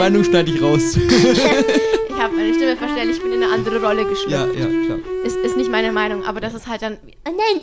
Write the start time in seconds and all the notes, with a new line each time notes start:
0.00 F4
0.48 E4
0.94 F4
1.40 A4
2.10 G4
2.30 E4
2.79 D4
3.01 E4
3.18 F#4
3.64 G4
4.33 F#4
4.57 E4
5.04 F#4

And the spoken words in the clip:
Meinung schneide ich raus. Ich habe meine Stimme verstellt, ich bin in eine andere Rolle ja, geschlüpft. ja, klar. Ist, ist nicht meine Meinung, aber das ist halt dann. Oh nein,